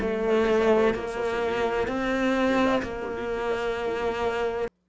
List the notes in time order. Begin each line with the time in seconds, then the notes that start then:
0.00 A3
0.94 A#3
1.87 C4
2.82 A#3